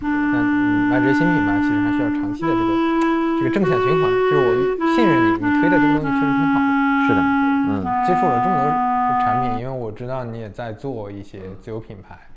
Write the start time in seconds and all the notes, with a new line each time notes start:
0.01 D4
2.39 E4
3.60 F#4
4.77 E4
5.39 D4
6.00 C#4
7.81 B3